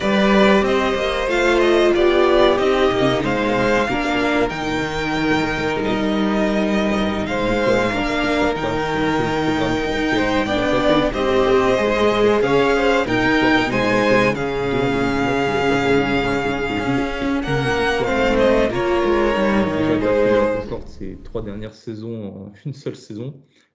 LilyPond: <<
  \new Staff \with { instrumentName = "violin" } { \time 4/4 \tempo 4 = 93 d''4 dis''4 f''8 dis''8 d''4 | dis''4 f''2 g''4~ | g''4 dis''2~ dis''16 f''8.~ | f''4~ f''16 g''2~ g''8.~ |
g''4~ g''16 dis''2 f''8.~ | f''16 g''4 gis''4 f''4.~ f''16~ | f''2. fis''4 | f''8 dis''8 cis''2 c''4 | }
  \new Staff \with { instrumentName = "violin" } { \time 4/4 b'4 c''2 g'4~ | g'4 c''4 ais'2~ | ais'2.~ ais'16 c''8.~ | c''16 ais'2.~ ais'8 c''16~ |
c''16 d''4 c''2 cis''8 c''16~ | c''16 ais'4 c''4 gis'4.~ gis'16~ | gis'2. ais'4 | c''4 ais'2 gis'4 | }
  \new Staff \with { instrumentName = "viola" } { \time 4/4 g'2 f'2 | dis'2 d'4 dis'4~ | dis'1~ | dis'16 d'4 dis'2~ dis'8.~ |
dis'16 d'4 g'4 gis'4.~ gis'16~ | gis'16 dis'2 cis'4.~ cis'16~ | cis'1 | c'4 f'4 dis'2 | }
  \new Staff \with { instrumentName = "cello" } { \time 4/4 g4 c'8 ais8 a4 b4 | c'8 ais8 gis4 ais4 dis4~ | dis4 g2~ g16 gis8.~ | gis16 ais4 dis2 dis'8.~ |
dis'16 b4 c'4 gis4 cis'8.~ | cis'16 dis'4 gis4 cis4.~ cis16~ | cis2 cis'4 ais4 | a4 ais8 gis8 g8 dis8 gis4 | }
>>